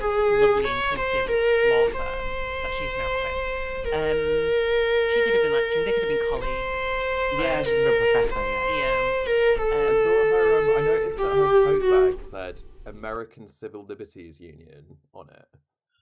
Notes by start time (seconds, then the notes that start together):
0.00 G#4
0.64 C#5
0.96 C5
1.27 A#4
1.93 C5
3.85 A#4
6.41 C5
7.65 A#4
8.30 C5
9.26 A#4
9.57 A4
11.18 G4
11.81 F#4